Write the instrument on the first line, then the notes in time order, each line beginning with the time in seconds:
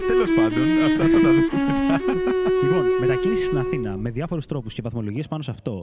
viola
0.00 F#4
0.26 E4
0.50 D#4
0.99 E4
1.51 C#4
1.99 F#4